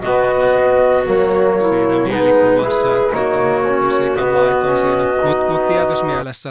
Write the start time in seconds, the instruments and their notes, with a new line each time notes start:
0.00 trombone B3, double bass B3, clarinet F#4, flute D#5
1.05 double bass F#3, trombone A#3, flute C#5
1.60 clarinet E4
2.08 double bass G#3, trombone B3, clarinet D#4, flute B4
2.61 trombone E4, clarinet G#4
3.11 double bass A#3, trombone D#4, clarinet F#4, flute C#5
3.67 trombone C#4
4.15 trombone B3, double bass B3, flute D#5
4.64 trombone C#4
5.20 trombone D#4